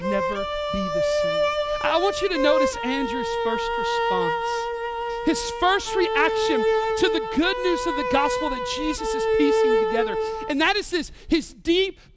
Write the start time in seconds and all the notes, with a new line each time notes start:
0.00 C5
0.35 D5
2.33 C5
2.72 A#4
5.84 A4
7.42 B4
8.97 A4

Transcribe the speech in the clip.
never be the same. I want you to notice Andrew's first response. His first reaction to the good news of the gospel that Jesus is piecing together. And that is this his deep